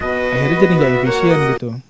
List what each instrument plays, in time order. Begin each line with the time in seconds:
0.00 bassoon B2, cello F#4, viola B4, trumpet D#5
0.54 bassoon B3
0.79 trumpet E5
1.05 bassoon A#3, viola C#5, trumpet F#5
1.30 viola D#5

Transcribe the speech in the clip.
akhirnya jadi nggak efisien gitu.